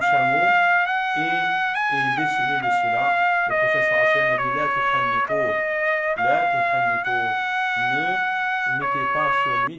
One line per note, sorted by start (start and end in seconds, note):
0.00 0.86 F5
0.86 1.74 F#5
1.74 2.17 G#5
2.17 2.61 F#5
2.62 3.50 F5
3.50 4.38 D#5
4.38 5.26 C#5
5.28 6.16 D#5
6.16 7.04 F5
7.04 8.80 F#5
8.81 9.67 C#5